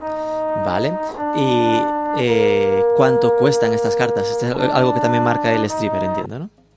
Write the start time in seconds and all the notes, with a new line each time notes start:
0.00 D#4
1.17 D4
2.25 A#3
4.57 D4
5.68 D#4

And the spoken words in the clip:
Vale. ¿Y eh, cuánto cuestan estas cartas? Esto es algo que también marca el streamer, entiendo, ¿no?